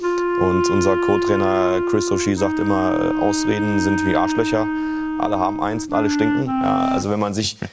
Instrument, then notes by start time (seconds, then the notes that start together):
clarinet
0.00 F4
2.34 D#4
5.88 D4
6.44 C4